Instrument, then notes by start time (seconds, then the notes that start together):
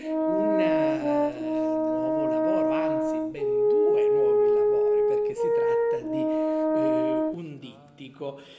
horn
0.00 D#4
0.99 D4
1.35 D#4
3.37 G#4
5.35 A#4
6.01 D#4